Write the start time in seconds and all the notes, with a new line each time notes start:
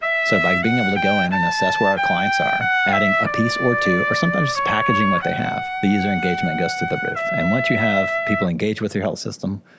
0.01 E5
0.63 F#5
0.95 G5
1.31 A5
1.97 G5
2.61 F#5
2.92 E5
3.25 D5
4.54 C#5
5.21 F#5
7.15 E5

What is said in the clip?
So by being able to go in and assess where our clients are, adding a piece or two, or sometimes just packaging what they have, the user engagement goes through the roof. And once you have people engaged with your health system